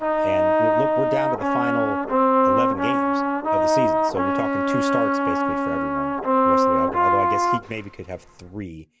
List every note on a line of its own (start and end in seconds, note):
0.00 1.38 D#4
1.39 2.08 C#4
2.09 2.76 C4
2.76 3.44 C#4
3.44 4.13 D#4
4.16 6.23 C#4
6.23 6.92 C4
6.92 7.61 F4